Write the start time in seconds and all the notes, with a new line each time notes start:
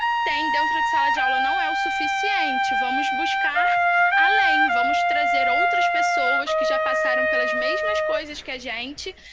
0.00 A#5
1.16 G5
3.54 F5
4.11 G5
4.68 F5
6.46 D#5